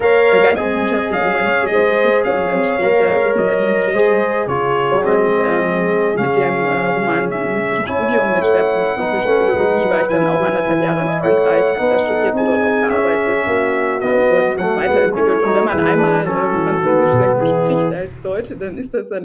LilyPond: <<
  \new Staff \with { instrumentName = "trumpet" } { \time 4/4 \tempo 4 = 107 f''4 gis''4 f''4 dis''4 | f''2 dis''2 | cis''4 dis''2 f''4~ | f''4 e''4 gis''4 fis''4~ |
fis''2 gis''2 | fis''2 gis''4 e''4~ | e''4 dis''4 fis''4 cis''4 | b'4 a'2 gis'4 | }
  \new Staff \with { instrumentName = "horn" } { \time 4/4 cis''4 dis''4. cis''8 c''4 | cis''2. c''4 | gis'1~ | gis'2 cis''2 |
b'2.~ b'8 cis''16 dis''16 | cis''4 b'8 a'8 gis'2 | fis'2. e'8 fis'8 | gis'4 fis'2 e'4 | }
  \new Staff \with { instrumentName = "trombone" } { \time 4/4 ais'4 gis'2.~ | gis'4 ais'2 gis'4 | f'4 c'2 cis'4~ | cis'2 e'2 |
dis'8 cis'8 dis'4 e'2~ | e'4 dis'2 cis'4~ | cis'4 b4 a8 b8 cis'8 dis'8 | e'8 d'8 cis'4 b2 | }
  \new Staff \with { instrumentName = "tuba" } { \time 4/4 ais4 c'4 cis'4 gis4 | cis'8 c'8 ais8 gis8 fis4 gis4 | cis4 gis2 cis4~ | cis2 cis'4 a4 |
b8 a8 gis8 fis8 e8 fis8 e4 | a4 b4 c'4 cis'4 | ais4 b4 fis8 gis8 a4 | e4 fis8 e8 dis8 b,8 e4 | }
>>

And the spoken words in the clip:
äh, Geisteswissenschaftlich Romanistik und Geschichte und dann später Business Administration. Und ähm, mit dem äh, romanistischen Studium mit Schwerpunkt französische Philologie war ich dann auch anderthalb Jahre in Frankreich, habe da studiert und dort auch gearbeitet und so hat sich das weiterentwickelt. Und wenn man einmal ähm, Französisch sehr gut spricht als Deutsche, dann ist das dann